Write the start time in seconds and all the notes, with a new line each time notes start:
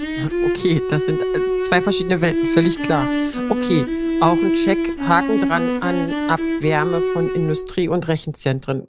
0.00 D#4
0.30 F4
0.58 F#4
2.21 E4
2.77 D4
3.33 B3
3.87 E4
4.97 C#4
5.52 B3
5.82 C#4
6.08 D4
6.38 E4
6.62 F#4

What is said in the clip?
Okay, das sind äh, zwei verschiedene Welten, völlig klar. Okay, auch ein Check, Haken dran an Abwärme von Industrie- und Rechenzentren.